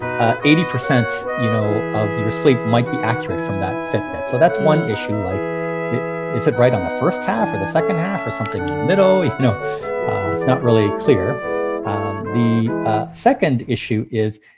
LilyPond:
<<
  \new Staff \with { instrumentName = "trumpet" } { \time 4/4 \tempo 4 = 147 b'4 dis''4 fis''4 dis''4 | e''2. fis''4 | gis''2. fis''4~ | fis''8 e''2.~ e''8 |
fis''2 gis''4 e''4~ | e''4 fis''2. | e''4. d''8 cis''4 d''4~ | d''4 cis''4 c''4 b'4 | }
  \new Staff \with { instrumentName = "horn" } { \time 4/4 fis'4 b'4 cis''4 b'4~ | b'1~ | b'2 cis''2 | b'1~ |
b'2. a'4~ | a'2. d''8 cis''8 | b'8 a'8 gis'4 e'4 fis'4 | e'2 dis'4 e'4 | }
  \new Staff \with { instrumentName = "trombone" } { \time 4/4 dis'4 fis'2. | gis'2. fis'4 | e'1 | dis'4 gis'2. |
dis'2 d'4 cis'4~ | cis'4 d'4. e'8 fis'4 | b2 a2 | b4 a4 fis4 gis4 | }
  \new Staff \with { instrumentName = "tuba" } { \time 4/4 b,4 b4 ais4 b4 | e2. dis4 | e4 e'8 dis'8 cis'8 b8 a4 | b4 e2. |
b2 e4 a4~ | a4 d4 d'8 cis'8 b8 a8 | gis8 fis8 e4 a8 g8 fis4 | gis4 a2 e4 | }
>>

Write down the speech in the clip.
uh, 80% you know of your sleep might be accurate from that fitbit so that's mm. one issue like is it right on the first half or the second half or something in the middle? You know, uh, it's not really clear. Um, the uh, second issue is